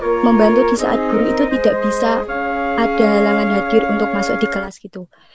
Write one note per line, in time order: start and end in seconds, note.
0.00 0.77 A#3
0.00 0.75 F4
0.00 0.75 A#4
0.00 0.76 C#5
0.76 1.51 C4
0.76 1.51 D#4
0.76 1.11 G#4
0.76 2.27 D#5
1.11 1.49 A#4
1.50 2.26 G#3
1.50 4.68 G#4
1.50 2.25 C5
2.26 4.68 C#4
2.26 4.68 C#5
2.26 4.68 F5